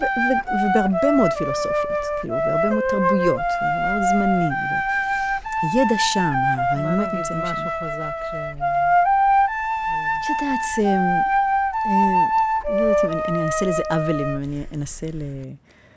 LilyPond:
\new Staff \with { instrumentName = "flute" } { \time 4/4 \tempo 4 = 133 g''4 fis''4 e''4 d''4~ | d''4 e''4 c''4. f''8~ | f''2 g''2 | a''2 g''8 f''8 e''4~ |
e''2. f''4 | g''4 a''2. | g''2 a''2 | d''4 dis''2. | }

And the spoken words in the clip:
ובהרבה מאוד פילוסופיות, כאילו, בהרבה מאוד תרבויות, ובהרבה מאוד זמנים, והידע שם, הרעיונות נמצאים שם. מה נגיד משהו חזק ש... את יודעת, אה, אני לא יודעת אם אני, אני אעשה לזה עוול אם אני אנסה ל...